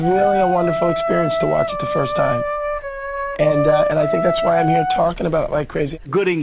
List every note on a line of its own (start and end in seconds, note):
0.00 0.56 F#5
0.56 1.68 E5
1.68 2.80 D5
2.81 3.37 C#5
3.38 3.94 D5
3.95 4.50 E5
4.50 5.06 F#5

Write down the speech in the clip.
really a wonderful experience to watch it the first time. And, uh, and I think that's why I'm here talking about it like crazy. Gooding